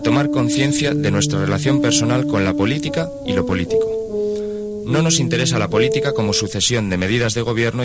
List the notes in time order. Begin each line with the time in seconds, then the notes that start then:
0.00 D4
0.84 D3
1.63 D4
2.85 C#4
3.25 B3
3.68 A3
4.08 G#3
4.86 E3
5.71 A3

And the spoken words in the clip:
tomar conciencia de nuestra relación personal con la política y lo político. No nos interesa la política como sucesión de medidas de gobierno